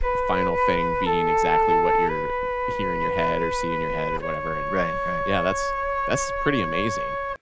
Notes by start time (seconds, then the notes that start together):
0.02 B4
1.06 A4
2.08 B4
4.21 C#5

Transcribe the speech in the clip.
final thing being exactly what you're hear in your head or see in your head or whatever. And Right, right. yeah, that's that's pretty amazing.